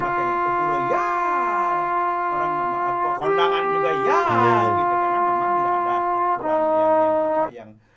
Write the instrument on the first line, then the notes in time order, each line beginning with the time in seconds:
trombone
0.00 F4
3.21 G4
4.25 F4
6.42 D#4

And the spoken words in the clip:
makanya ke pura ya, orang kondangan juga ya, Iya, iya. gitu karena memang tidak ada aturan yang yang apa yang